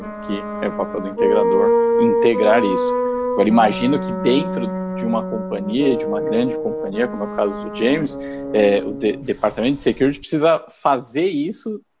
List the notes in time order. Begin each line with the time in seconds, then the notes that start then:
0.00 G#3
1.15 A#3
2.31 B3
3.48 F#3
5.76 D#3
6.91 G#3
8.05 C#3